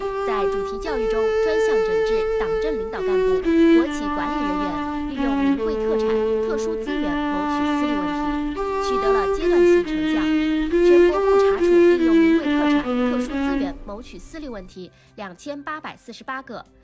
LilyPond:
\new Staff \with { instrumentName = "viola" } { \time 4/4 \tempo 4 = 140 g'2 a'2~ | a'2. fis'4 | e'4 d'2. | cis'4 a2. |
d'1 | g'2 f'4 dis'4~ | dis'4 f'4 g'4 f'4 | e'4 d'4 b4 cis'4 | }